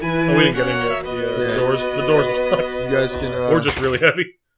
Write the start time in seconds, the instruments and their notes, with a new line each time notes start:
0.00 cello E3, viola E4, violin B4 G#5
0.53 cello A#3, viola C#4, violin C#5 F#5
0.77 viola F#4
0.89 violin E5
1.02 cello B3, violin B4 D#5